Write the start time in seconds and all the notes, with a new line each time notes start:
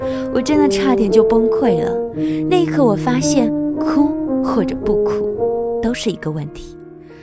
0.00 C4
0.53 G3
1.09 A3
1.62 A#3
2.13 D#3
3.20 D4
3.76 D#4
4.27 C4
4.81 G#3
5.37 A#3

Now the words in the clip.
我真的差点就崩溃了。那一刻，我发现哭或者不哭，都是一个问题。